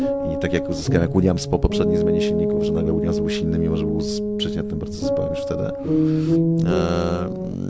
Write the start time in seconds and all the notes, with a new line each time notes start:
0.00 C#4
0.87 C#3
1.69 G#3
5.01 C#4
5.84 D#3
6.25 E3
6.69 F#3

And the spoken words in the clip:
i tak jak uzyskałem jak Williams po poprzedniej zmianie silników, że nagle Williams był silny, mimo że był przeciętnym bardzo zespołem już wtedy. E,